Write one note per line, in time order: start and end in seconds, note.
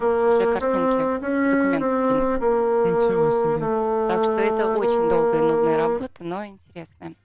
0.00 0.58 A#3
0.60 1.20 C4
1.21 1.79 C#4
1.79 2.39 C4
2.39 3.59 A#3
3.59 4.79 A3
4.80 6.00 A#3